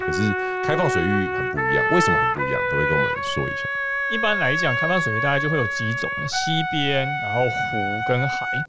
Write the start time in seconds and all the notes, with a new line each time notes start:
0.00 F#4
1.56 A4
2.38 B4
3.15 C#5
6.32 F#5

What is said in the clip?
可是开放水域很不一样，为什么很不一样？可不可以跟我们说一下？一般来讲，开放水域大概就会有几种：溪边，然后湖跟海。